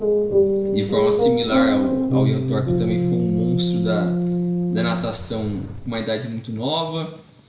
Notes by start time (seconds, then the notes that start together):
0.00 G#3
0.30 G3
0.91 G#3
1.18 A#3
1.51 C4
2.09 C3
2.66 F3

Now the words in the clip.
de forma similar ao, ao Ian Thorpe, também foi um monstro da, da natação com uma idade muito nova.